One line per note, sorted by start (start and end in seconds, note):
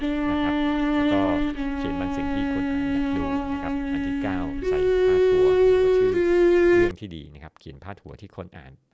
0.00 1.54 D4
1.55 4.62 C#4
4.62 6.13 F#4
6.13 6.90 F4